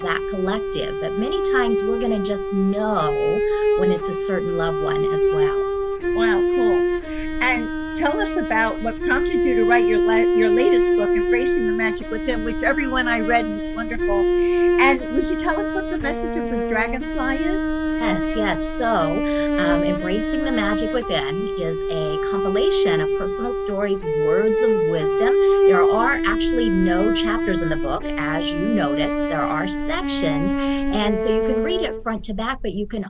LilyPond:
\new Staff \with { instrumentName = "viola" } { \time 4/4 \tempo 4 = 60 g'2. gis'4 | g'2 f'4 dis'4~ | dis'4 f'2. | dis'2 f'4 dis'4 |
ais4 dis'2 d'4 | dis'4 g'2. | a'4 g'4 e'2 | d'2 cis'4 a4 | }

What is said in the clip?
that collective, but many times we're going to just know when it's a certain loved one as well. Wow, cool. And tell us about what prompted you to write your la- your latest book, Embracing the Magic Within, which everyone I read and it's wonderful. And would you tell us what the message of the dragonfly is? Yes, yes. So, um, Embracing the Magic Within is a compilation of personal stories, words of wisdom. There are actually no chapters in the book, as you notice. There are sections. And so you can read it front to back, but you can